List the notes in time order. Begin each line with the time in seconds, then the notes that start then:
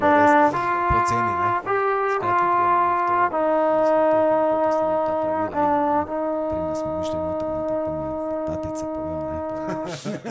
0.00 D4
0.53 F4
1.66 G4
2.21 F4
3.31 D#4
5.52 D4
6.06 D#4